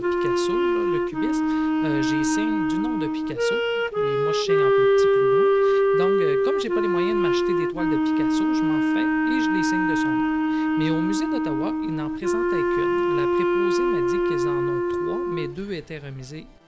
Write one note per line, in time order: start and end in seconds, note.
0.00 1.11 F4
1.11 3.33 D#4
3.34 3.89 A#4
3.91 4.46 G#4
4.46 6.66 G4
6.66 7.73 F4
7.73 12.18 D#4
12.21 15.54 F4